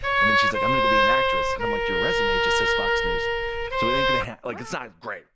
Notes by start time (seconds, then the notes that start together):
0.02 C#5
0.53 C5
1.59 A#4
3.70 C5